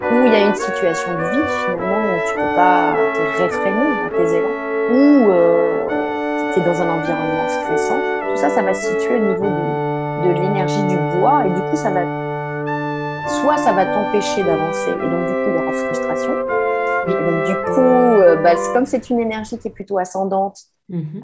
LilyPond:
<<
  \new Staff \with { instrumentName = "trumpet" } { \time 4/4 \tempo 4 = 102 b'4 cis''4 d''4 e''4 | fis''4 e''4 d''4 e''4~ | e''2 fis''2 | g''4 fis''4 e''2 |
fis''1~ | fis''4. a''2 g''8~ | g''4. e''2~ e''8 | f''4 e''4 d''2 | }
  \new Staff \with { instrumentName = "horn" } { \time 4/4 fis'4 cis''4. b'8 a'4~ | a'2~ a'8 gis'8 a'4~ | a'1 | b'4 fis'4 b'4 a'4~ |
a'1~ | a'2~ a'8 d''4.~ | d''8 b'4 c''2~ c''8~ | c''2. b'4 | }
  \new Staff \with { instrumentName = "trombone" } { \time 4/4 d'4 fis'2 e'4 | d'4 cis'4 d'4 cis'4~ | cis'2 d'2~ | d'2. cis'4 |
d'1~ | d'2~ d'8 f'4 d'8~ | d'8 g'2.~ g'8 | f'4 g'4 a'4 g'8 f'8 | }
  \new Staff \with { instrumentName = "tuba" } { \time 4/4 b4 ais4 b4 cis'4 | d'4 a4 b4 a4~ | a2 d'4 cis'4 | b4 a4 g4 a4 |
d1~ | d2~ d8 d'4 b8~ | b8 g4 c'4. b4 | a4 g4 f4 g4 | }
>>